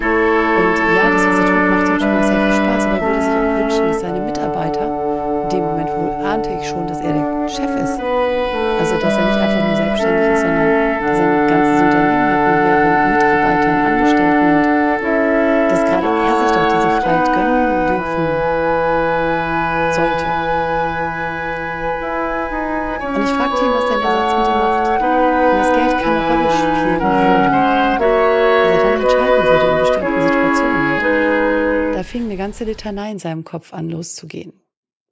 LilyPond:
<<
  \new Staff \with { instrumentName = "flute" } { \time 4/4 \tempo 4 = 60 cis''4 d''4 e''2 | fis''1~ | fis''4 e''2 fis''4~ | fis''2. e''4 |
fis''2 gis''2~ | gis''1 | fis''2 gis''4 fis''4 | e''4 dis''4 cis''4 b'4 | }
  \new Staff \with { instrumentName = "oboe" } { \time 4/4 a'2 b'4 a'4~ | a'1 | b'2 a'2~ | a'1 |
cis''4 b'2.~ | b'2. cis''4~ | cis''4 b'2 ais'8 c''8 | cis''4 b'4 gis'2 | }
  \new Staff \with { instrumentName = "clarinet" } { \time 4/4 e'4 d'2 cis'4 | d'1~ | d'2 cis'4 d'4~ | d'2. e'4~ |
e'4 dis'4 e'2~ | e'1~ | e'4 dis'4 e'8 dis'8 cis'4 | fis'2 e'4 dis'4 | }
  \new Staff \with { instrumentName = "bassoon" } { \time 4/4 a4 fis4 g4 a4 | d2. d'8 cis'8 | b8 a8 g4 a4 d4~ | d2 d'4 cis'4 |
a4 b4 e2~ | e2 e'8 dis'8 cis'8 b8 | a4 b4 e4 fis8 gis8 | ais4 b4 cis'4 gis4 | }
>>